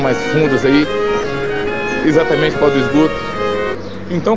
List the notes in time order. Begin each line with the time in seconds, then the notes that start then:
0.00 A#3 C#4 A#4 F#5
0.22 C4 D#4
0.41 C#4 F4 G#4 F5
0.62 G4 A#4
0.82 G#3 G#4 C5 D#5
1.05 A#4
1.22 C#3 C#4 G#4 F5
1.46 D#4 F#5
1.65 C#4 F4 G#5
1.89 C4
2.08 A#3 F#4 A#4 F#5
2.30 C5
2.51 G#3 G#4 C#5 F5
2.91 F#3 A#4 D#5
3.33 G#3 G#4 C5
3.56 F#4